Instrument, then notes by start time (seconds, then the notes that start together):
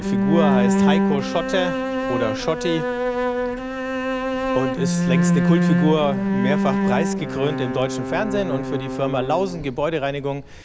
cello
0.00 G3
1.19 C4
2.39 B3
3.57 C4
4.76 F3
6.00 G3
7.18 C3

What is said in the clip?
Figur heißt Heiko Schotte oder Schotti und ist längst eine Kultfigur, mehrfach preisgekrönt im deutschen Fernsehen und für die Firma Lausen Gebäudereinigung